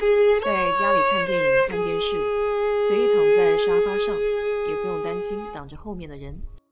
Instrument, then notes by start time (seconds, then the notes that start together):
violin
0.00 G#4
0.42 C#5
1.26 C5
1.71 G#4